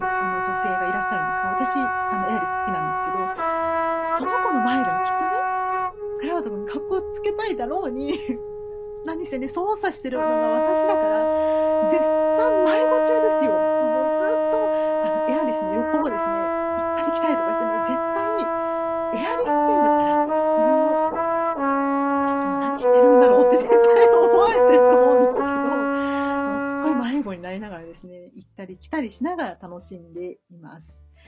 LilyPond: \new Staff \with { instrumentName = "trombone" } { \time 4/4 \tempo 4 = 71 fis'1 | e'4 fis'2 gis'4~ | gis'1 | dis'1~ |
dis'2. e'4~ | e'2. d'4 | dis'4 e'8 cis'4. b4 | ais4 b4 cis'2 | }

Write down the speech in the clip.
あの女性がいらっしゃるんですが、私、あの、エアリス好きなんですけど、その子の前でもきっとね、クラウド君格好つけたいだろうに何せね、操作してるのが私だから、絶賛迷子中ですよ。もうずっと、あの、エアリスの横をですね、行ったり来たりとかしてね、絶対、エアリス店だったら、この人は何してるんだろうって絶対思われてると思うんですけど、もうすっごい迷子になりながらですね、行ったり来たりしながら楽しんでいます。